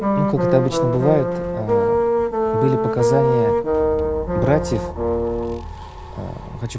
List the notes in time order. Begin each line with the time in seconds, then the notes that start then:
0.00 G3
0.36 F3
0.69 E3
0.97 F3
1.66 A#3
2.30 A3
2.97 A#3
3.63 D#3
4.26 F3
4.94 A#2